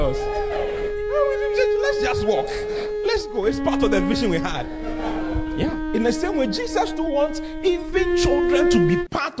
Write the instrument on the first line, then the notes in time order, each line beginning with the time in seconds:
viola
0.02 G#4
3.43 C#4
4.53 D#4
7.92 F4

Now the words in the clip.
else. Oh, let's just walk. Let's go. It's part of the vision we had. Yeah. In the same way, Jesus too wants even children to be part